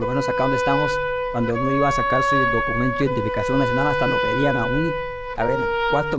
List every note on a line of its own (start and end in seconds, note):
0.00 1.53 B4
1.53 3.05 C#5
3.05 5.36 B4
5.40 6.16 A#4